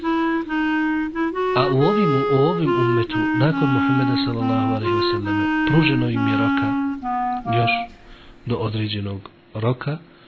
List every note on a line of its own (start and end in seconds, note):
0.00 0.43 E4
0.46 1.11 D#4
1.11 1.32 E4
1.32 1.75 F#4
1.76 2.63 G#4
2.63 3.06 F4
3.07 3.48 D#4
3.48 4.35 C#4
4.36 4.79 C4
4.81 5.21 F4
5.21 6.08 D#4
6.12 6.99 C#4
6.99 7.42 B3
7.42 7.86 A#3